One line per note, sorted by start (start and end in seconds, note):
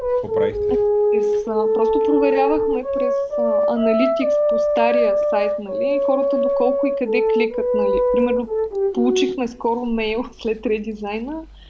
0.00 0.23 B4
0.27 0.51 A4
0.51 1.44 G#4
1.44 2.82 A4
2.82 3.29 C#5
3.30 3.76 D5
3.76 4.21 E5
4.21 5.62 D5
5.65 7.04 C#5
7.04 7.50 A4
7.50 8.44 B4
8.47 8.70 A4
8.71 8.93 G4
8.93 9.39 F#4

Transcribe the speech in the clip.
Какво правихте? през, а, просто проверявахме през а, Analytics по стария сайт, нали, хората доколко и къде кликат, нали. Примерно, получихме скоро мейл след редизайна